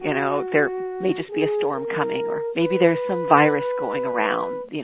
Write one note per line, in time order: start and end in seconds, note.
0.00 1.27 F#4
1.29 1.71 G#4
1.73 2.57 A#4
2.57 4.69 B4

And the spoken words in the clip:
you know, there may just be a storm coming, or maybe there's some virus going around. You